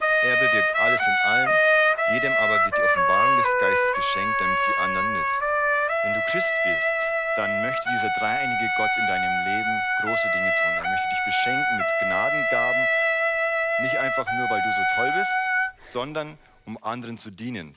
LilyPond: \new Staff \with { instrumentName = "trumpet" } { \time 4/4 \tempo 4 = 122 dis''4. e''8 fis''4 dis''4 | e''4. d''8 cis''4 b'4 | cis''2. d''4 | e''1 |
fis''1~ | fis''8 e''4. fis''2 | e''1~ | e''4 fis''2. | }